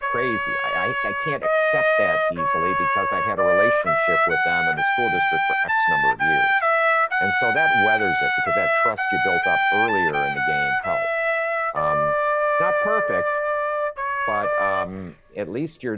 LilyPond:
\new Staff \with { instrumentName = "trumpet" } { \time 4/4 \tempo 4 = 129 cis''2. dis''4~ | dis''4 cis''2~ cis''16 d''8.~ | d''16 e''4 fis''4 g''4.~ g''16~ | g''16 a''4 g''4 e''4 fis''8.~ |
fis''16 g''4 fis''4 e''4 fis''8.~ | fis''16 g''4 a''8 g''8 fis''4 e''8.~ | e''4~ e''16 d''2~ d''8.~ | d''2 cis''4 d''4 | }